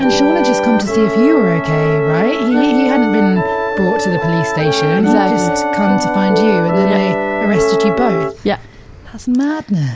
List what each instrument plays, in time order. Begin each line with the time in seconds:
0.00 tuba G3, trombone D4, horn B4, trumpet G5
0.85 tuba A3, trombone C#4, horn A4, trumpet E5
2.51 tuba D4, trombone D4, trumpet F#5
3.32 tuba C#4, trombone E4, trumpet A5
3.72 trombone D4
4.20 trombone E4
4.59 tuba A3, trombone C#4, trumpet G5
5.02 tuba D4, trombone D4, trumpet F#5
5.43 tuba C#4
5.85 tuba B3, horn B4
6.28 tuba A3
6.68 tuba G3, trumpet E5
7.51 tuba A3, trombone C#4, horn A4
7.93 horn G4